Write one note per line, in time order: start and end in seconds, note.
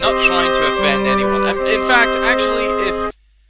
0.00 0.77 C4
0.00 2.34 G4
0.00 1.16 C5
0.00 0.75 D#5
0.75 1.55 G3
0.75 1.53 D5
1.19 1.55 B4
1.55 3.11 C4
1.55 3.11 C5
1.55 3.11 D#5
2.34 3.11 G#4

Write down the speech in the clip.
not trying to offend anyone. I'm, in fact, actually, if